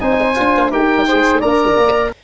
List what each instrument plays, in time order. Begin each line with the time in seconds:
0.00 tuba C4, trombone D#4, flute C5, oboe G#5
0.34 tuba D4, trombone F4
0.70 tuba D#4, trombone G4, flute A#4, oboe G5
1.07 trombone G#4, flute C5
1.39 tuba D4, trombone A#4, flute D5, oboe A#5
1.76 tuba A#3